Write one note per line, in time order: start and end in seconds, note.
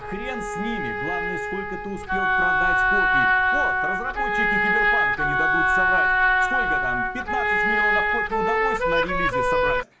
0.00 2.06 G#4
2.06 4.13 F#4
4.14 5.17 G#4
5.17 7.24 F#4
7.26 8.29 G#4
8.30 8.80 A4
8.80 9.06 B4
9.07 9.32 C#5
9.32 9.83 B4